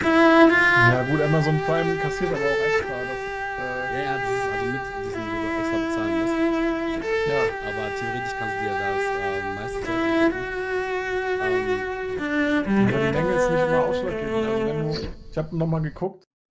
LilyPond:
\new Staff \with { instrumentName = "cello" } { \time 4/4 \tempo 4 = 128 e'4 f'4 g'2~ | g'4 a'4 g'2~ | g'2. e'4~ | e'2. a'4 |
g'1~ | g'4 e'4 fis'2~ | fis'2 d'4 g8 a8 | b2 a2 | }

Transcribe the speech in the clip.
Ja, gut, Amazon Prime kassiert aber auch extra. Das äh, ja, ja, das ist also mit diesen, wo du extra bezahlen musst. ja. Aber theoretisch kannst du dir das äh, meiste Zeug angucken. Ähm, Ja, aber die Menge ist nicht immer ausschlaggebend. Also wenn du, ich habe nochmal geguckt,